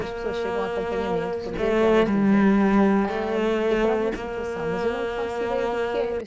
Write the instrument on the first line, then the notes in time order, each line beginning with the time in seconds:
cello
0.00 A#3
1.58 A3
2.06 G3
3.08 A3
4.15 A#3